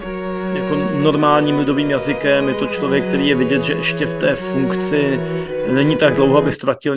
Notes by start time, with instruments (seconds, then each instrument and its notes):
0.00 cello F#3, viola F#4, violin A#4 C#5
1.11 cello B3, violin B4 D#5
1.68 cello A#3
2.18 cello G#3, viola G#4
2.76 cello F#3
3.28 cello E3, violin C#5
4.38 cello F#3, viola F#4, violin A#4
4.90 cello E3
5.46 cello D#3, violin B4
6.01 cello E3, viola E4, violin G#4
6.32 viola D#4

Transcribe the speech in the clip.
jako normálním lidovým jazykem. Je to člověk, který je vidět, že ještě v té funkci není tak dlouho, aby ztratil